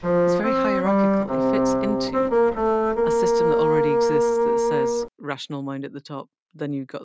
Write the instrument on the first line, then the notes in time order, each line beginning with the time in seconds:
bassoon
0.02 F3
0.42 C4
0.83 G3
1.26 C3
2.12 C4
2.30 A#3
2.55 A3
2.95 A#3